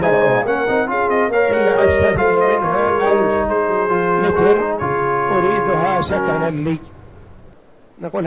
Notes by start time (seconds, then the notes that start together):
0.00 G#3 D#4 C5 G#5
0.45 A#3 C#4 A#4 F#5
0.67 C4 D#4
0.87 C#4 F4 G#4 F5
1.08 C4 D#5
1.28 A#3 C#5 F5
1.34 A#4
1.52 G#3 F#5
1.76 G3 D#5
2.15 A3 F4 C5 F5
2.39 D#5
2.62 A#3 A#4 C#5
2.86 G#3
3.05 G3 D#4
3.48 G#3 G#4 C5
3.68 F#3
3.89 F3 F4
4.34 G#3 F#4
4.59 D#4
4.77 C#3 F4 C#5
6.07 F#3 C#4 F#4 A#4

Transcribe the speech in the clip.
ذرعها إلا أستثني منها ألف متر أريدها سكنا لي. نقول